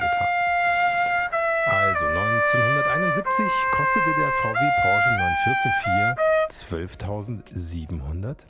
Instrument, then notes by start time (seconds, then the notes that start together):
trumpet
0.00 F5
1.31 E5
1.94 D5
3.25 C5
4.54 F5
5.17 G5
5.83 F5
6.17 D#5